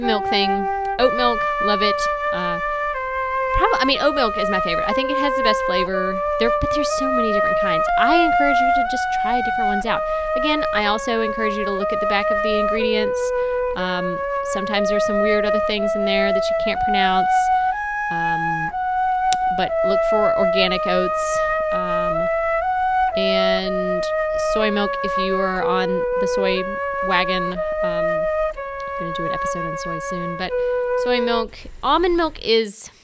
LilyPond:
\new Staff \with { instrumentName = "flute" } { \time 4/4 \tempo 4 = 61 g'4 d''2 c''4 | dis''4 c''4 d''4 dis''4 | f''4 fis''4 dis''4 cis''4 | dis''4 b'4 cis''4 dis''4 |
e''4 fis''4 gis''4 fis''4 | e''4 dis''4. e''8 fis''8 e''8 | dis''4 cis''4 b'4 cis''4 | dis''4 cis''2 b'4 | }